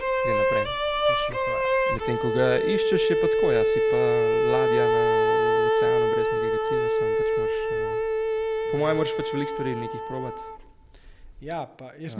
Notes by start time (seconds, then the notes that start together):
0.00 C5
0.65 D5
1.32 C5
1.98 A4